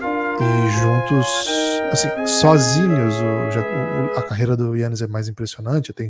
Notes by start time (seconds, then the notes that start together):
0.00 D4 F4 A#4 F5
0.37 E4 G5
0.71 F4 C5 G#5
1.10 C#5
1.45 D#4 A#4 D#5 G5
1.83 C#4
2.15 C4 G#4 G#5
2.86 C#4 C#5 E5
3.58 G#3 B4